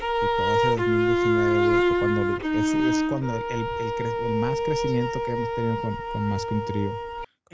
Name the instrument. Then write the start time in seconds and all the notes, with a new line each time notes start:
violin
0.00 A#4
0.77 F4
2.41 D#4
3.21 A#4